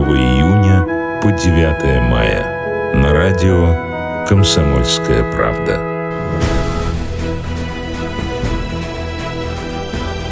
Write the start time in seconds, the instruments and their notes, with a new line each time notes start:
0.00 tuba D#4, trombone F#4, horn B4, trumpet F#5
0.85 tuba E4, trombone E4, trumpet G#5
1.74 tuba E3
2.17 tuba F#3
2.61 tuba G#3
3.04 tuba A3
3.47 tuba B3, trumpet F#5
3.91 trombone D#4
4.34 tuba E3, trombone G#4, trumpet E5